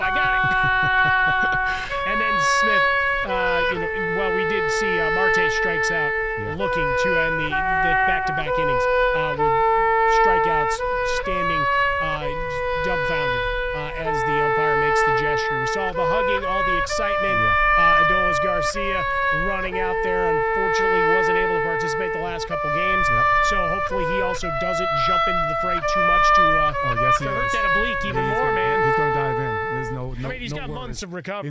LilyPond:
\new Staff \with { instrumentName = "oboe" } { \time 4/4 \tempo 4 = 64 fis'2 cis''4. b'8 | a'2. b'4 | fis'4 b'4 a'4. b'8 | cis''4 b'2 a'4~ |
a'4 b'8 cis''8 d''2 | cis''4 a'2. | d''4. b'8 e''4. d''8~ | d''8 cis''16 d''16 cis''4 a'2 | }